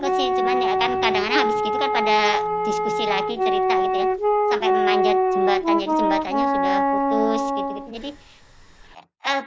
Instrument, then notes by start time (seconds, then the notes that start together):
saxophone
0.00 F#4
1.27 G#4
3.33 F#4
4.17 G#4
4.58 F#4
5.61 E4
5.83 D#4
6.25 C#4